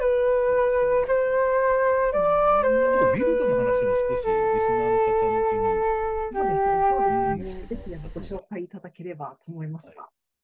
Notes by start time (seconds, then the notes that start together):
0.00 B4
1.07 C5
2.12 D5
2.63 C5
3.18 B4
4.23 A4
6.33 G4